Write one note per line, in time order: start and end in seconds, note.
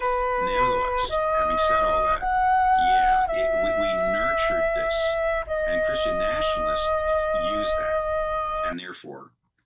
0.00 1.07 B4
1.09 2.18 D#5
2.19 3.27 F#5
3.27 5.45 E5
5.46 8.73 D#5